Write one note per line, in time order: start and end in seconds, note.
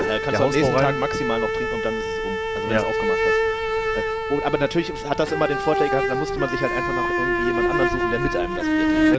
0.00 5.28 A4
5.29 6.38 G4
6.38 8.60 F4
8.60 9.15 D#4